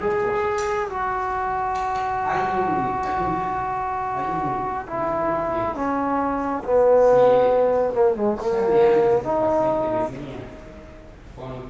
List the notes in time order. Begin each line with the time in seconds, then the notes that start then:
0.00 G#4
0.89 F#4
4.87 E4
5.75 C#4
6.63 B3
7.93 A#3
8.15 G#3
8.39 A#3
9.23 D#4